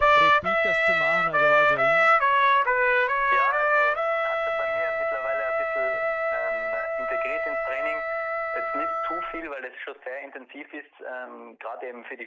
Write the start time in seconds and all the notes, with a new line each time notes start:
0.00 D5
0.44 E5
1.32 D5
1.77 E5
2.20 C#5
2.65 B4
3.07 C#5
3.52 D5
3.95 E5